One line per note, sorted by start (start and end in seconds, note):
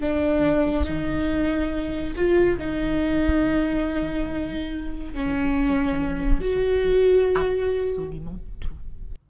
0.00 0.85 D4
0.85 2.13 D#4
2.15 2.58 F4
2.58 5.14 D#4
5.14 6.40 C#4
6.40 8.12 F#4